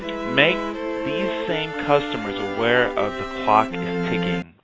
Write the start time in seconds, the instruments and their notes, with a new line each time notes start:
0.00 cello G#3, viola E4, violin B4 E5
0.73 cello A3, violin A4 C5
1.46 viola D4, cello D4, violin F5
2.22 cello B3, violin G4
2.96 cello C4, viola C4, violin E5
3.70 cello F3, violin A4 F5